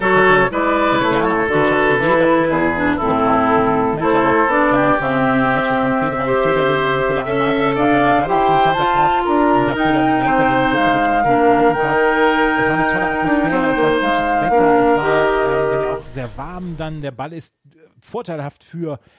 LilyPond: <<
  \new Staff \with { instrumentName = "flute" } { \time 4/4 \tempo 4 = 120 cis''4 d''4 cis''4 b'4~ | b'2 a'2 | c''4 d''4 e''2~ | e''2.~ e''8 f''8~ |
f''8 g''4 a''4 ais''4 g''8~ | g''4. f''2 g''8~ | g''1 | f''2 dis''2 | }
  \new Staff \with { instrumentName = "oboe" } { \time 4/4 a'4 b'4. a'4.~ | a'4 gis'4 e'2 | a'4. g'2~ g'8~ | g'8 c''2 e''4 d''8~ |
d''8 c''2 ais'4.~ | ais'8 c''2 ais'4.~ | ais'2. c''4~ | c''4 ais'2. | }
  \new Staff \with { instrumentName = "clarinet" } { \time 4/4 fis'4 e'2 fis'4 | e'4. d'8 c'2 | e'4 d'4 c'2~ | c'8 g'2 a'4.~ |
a'8 g'4 f'2 dis'8~ | dis'2~ dis'8 d'4 dis'8~ | dis'1~ | dis'4 d'4 g'2 | }
  \new Staff \with { instrumentName = "bassoon" } { \time 4/4 fis4 gis4 a4 d4 | e4 e,4 a,2 | a4 b4 c'2~ | c'2~ c'8 cis'4 d'8~ |
d'8 e'4 f'4 d'4 dis'8~ | dis'8 c'4 gis4 ais4 dis8~ | dis4. dis'4 d'8 c'8 ais8 | gis4 ais4 dis2 | }
>>